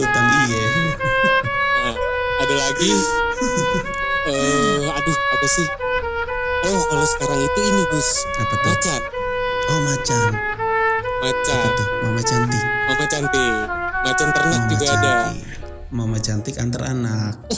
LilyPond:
\new Staff \with { instrumentName = "oboe" } { \time 4/4 \tempo 4 = 125 gis'4 cis''4 c''4 cis''4 | b'2 ais'4 b'4 | cis''4 dis''4 cis''2 | b'8 ais'8 b'4 ais'4 b'4~ |
b'4 cis''2 b'4~ | b'4 ais'8 gis'8 a'4 b'4~ | b'4. a'8 gis'4. fis'8~ | fis'8 f'8 fis'2 f'4 | }